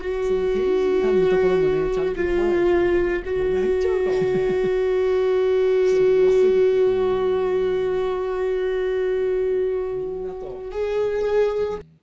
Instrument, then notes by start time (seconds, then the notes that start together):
viola
0.00 F#4
2.15 F4
3.24 F#4
10.71 G#4